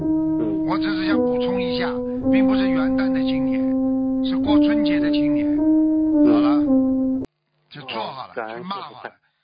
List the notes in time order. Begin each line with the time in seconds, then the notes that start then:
0.00 D#4
1.11 B3
2.22 C4
4.45 D4
5.57 D#4
6.12 D4
6.65 C4